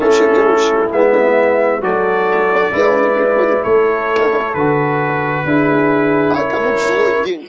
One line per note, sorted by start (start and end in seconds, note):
0.00 0.90 A3
0.00 0.88 C#4
0.00 1.82 E4
0.00 0.91 A4
0.90 1.80 G#3
0.90 1.81 B3
0.90 1.83 E5
1.80 2.70 F#3
1.80 2.71 F#4
1.80 2.73 A4
1.80 3.63 D5
2.71 3.63 G#3
2.71 4.53 E4
2.71 3.63 B4
3.63 4.54 A3
3.63 5.45 A4
3.63 4.54 C#5
4.54 5.45 D3
4.54 5.46 F#4
4.54 6.34 B4
5.45 6.34 D4
5.45 7.27 E4
5.45 6.37 G#4
6.34 7.25 C#4
6.34 7.27 A#4
6.34 7.25 C#5